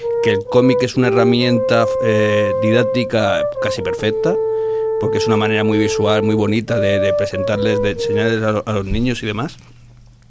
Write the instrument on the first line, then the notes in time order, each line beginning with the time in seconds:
horn
0.00 A#4
0.45 B4
0.94 G4
1.38 C5
3.17 D5
3.55 C5
3.77 A#4
3.98 A4
6.67 D5
7.31 C#5
7.52 B4
7.96 A#4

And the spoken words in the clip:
que el cómic es una herramienta eh, didáctica casi perfecta, porque es una manera muy visual, muy bonita de, presentarles, de enseñarles a, los niños y demás.